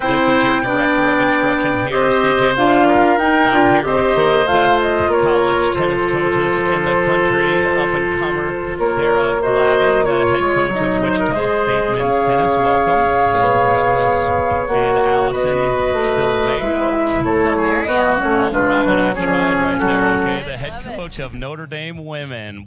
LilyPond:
<<
  \new Staff \with { instrumentName = "flute" } { \time 4/4 \tempo 4 = 94 g''2. dis''4 | f''4 g''4 dis''4 f''8 dis''8 | cis''4 c''2.~ | c''4.~ c''16 cis''4 dis''4 cis''16~ |
cis''8. dis''2 f''4~ f''16~ | f''2. fis''4 | dis''2 e''4 cis''4 | dis''8 cis''8 b'4 cis''4 a'4 | }
  \new Staff \with { instrumentName = "oboe" } { \time 4/4 c''4 d''2 c''4~ | c''8 ais'4. c''2 | ais'4 a'2.~ | a'4.~ a'16 ais'4 c''4 cis''16~ |
cis''4~ cis''16 c''16 ais'16 c''4 cis''4~ cis''16~ | cis''1 | b'2. a'8 gis'8 | fis'4 f'8 fis'8 gis'4 fis'4 | }
  \new Staff \with { instrumentName = "clarinet" } { \time 4/4 e'4 d'2 g'4 | f'4 dis'8 f'8 g'4 f'4~ | f'1~ | f'2~ f'8. fis'4 f'16~ |
f'8. dis'4 gis'2~ gis'16~ | gis'2. fis'4~ | fis'2 e'2 | b8 cis'8 d'4 cis'2 | }
  \new Staff \with { instrumentName = "bassoon" } { \time 4/4 c'4 b2 c'4 | d'4 dis'8 d'8 c'8 ais8 a4 | ais4 f2.~ | f4.~ f16 ais2~ ais16~ |
ais16 gis8 fis4 gis4 cis4~ cis16~ | cis4 b2 ais4 | b4 a4 gis4 a4 | b8 a8 gis8 fis8 f4 fis4 | }
>>